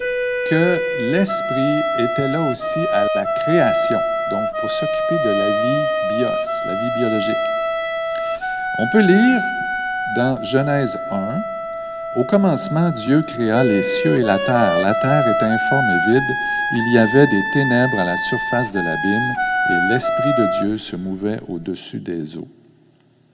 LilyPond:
\new Staff \with { instrumentName = "clarinet" } { \time 4/4 \tempo 4 = 93 b'2 e''2 | dis''4 e''2 dis''4~ | dis''2 e''2~ | e''4 fis''2. |
e''1~ | e''4 b'4 cis''8 d''8 e''4 | fis''4 gis''4 a''2~ | a''4 gis''4 fis''4 e''4 | }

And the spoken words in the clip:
que l'Esprit était là aussi à la création, donc pour s'occuper de la vie bios, la vie biologique. On peut lire dans Genèse 1, au commencement, Dieu créa les cieux et la terre. La terre était informe et vide. Il y avait des ténèbres à la surface de l'abîme et l'Esprit de Dieu se mouvait au-dessus des eaux.